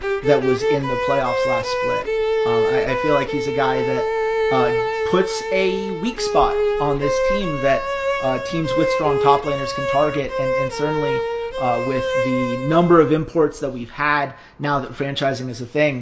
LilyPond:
\new Staff \with { instrumentName = "violin" } { \time 4/4 \tempo 4 = 146 g'8 a'8 g'8 a'8 b'4 c''4 | b'4 a'2 b'4 | a'1~ | a'2. gis'4~ |
gis'4 c''4 cis''2~ | cis''4 c''4 gis'4 cis''4~ | cis''4 c''4 ais'2 | c''1 | }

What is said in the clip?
that was in the playoffs last split. Um, I, I, feel like he's a guy that uh, puts a weak spot on this team that uh, teams with strong top laners can target, and, and certainly uh, with the number of imports that we've had now that franchising is a thing,